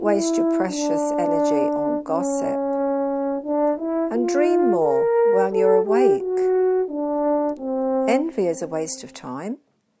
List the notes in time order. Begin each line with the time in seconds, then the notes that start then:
0.00 E4
0.68 D4
2.05 C#4
3.43 D4
3.77 E4
4.13 F4
4.81 A#4
5.51 A4
5.85 G4
6.19 F#4
6.88 D4
7.57 C4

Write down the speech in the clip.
waste your precious energy on gossip. And dream more while you're awake. Envy is a waste of time.